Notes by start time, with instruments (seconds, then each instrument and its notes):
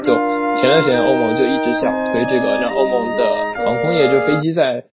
0.00 tuba D4, trombone F4, horn A#4, trumpet F5
0.89 tuba D#4, trombone D#4, trumpet G5
1.79 tuba C4, horn C5, trumpet G#5
2.24 horn D5
2.67 tuba G3, horn D#5, trumpet A#5
3.10 tuba G#3
3.54 tuba A#3, trombone A#4, horn D5, trumpet F5
3.98 trombone G#4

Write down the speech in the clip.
就前段时间欧盟就一直想推这个，让欧盟的航空业就飞机在